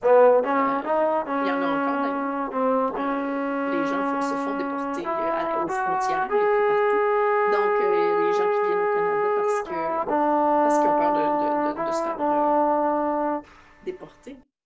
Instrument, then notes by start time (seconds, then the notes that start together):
trombone
0.02 B3
0.43 C#4
0.84 D#4
1.25 C#4
2.51 C4
2.96 C#4
5.04 E4
5.68 F#4
6.29 G#4
9.65 E4
10.09 D4
11.75 E4
12.17 D4